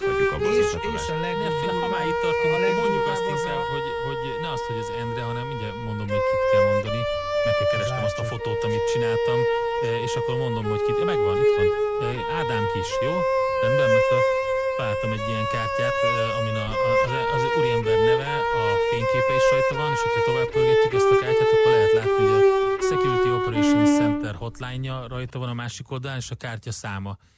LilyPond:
\new Staff \with { instrumentName = "violin" } { \time 4/4 \tempo 4 = 79 g'8 gis'8 ais'2.~ | ais'1 | c''4 d''2 ais'4~ | ais'2 gis'2 |
ais'4 c''2. | cis''2 c''8 ais'4 a'8 | ais'4 c''4 ais'4 a'8 g'8 | a'4 g'4 fis'4 d'4 | }